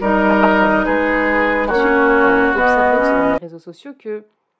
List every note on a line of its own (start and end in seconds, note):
0.00 0.85 G3
0.00 1.70 D#4
0.00 0.85 A#4
0.00 0.85 D#5
0.85 1.69 G#3
0.85 1.67 G#4
0.85 1.69 B4
1.67 2.53 A#3
1.67 3.36 F#4
1.67 2.54 C#5
1.74 2.55 C#4
2.54 3.38 B3
2.54 2.96 B3
2.54 3.38 D#5
2.96 3.38 C#4